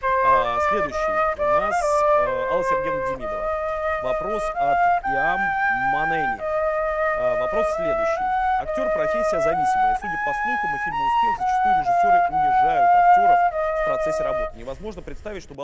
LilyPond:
\new Staff \with { instrumentName = "flute" } { \time 4/4 \tempo 4 = 132 c''4 d''4 dis''4 d''8 dis''16 f''16 | d''4 c''2 dis''4~ | dis''2 f''4 g''4~ | g''2 dis''2~ |
dis''4 e''4 fis''4 dis''4~ | dis''8 e''8 fis''4 gis''2 | ais''4 fis''4 f''4 fis''4 | f''4.~ f''16 dis''2~ dis''16 | }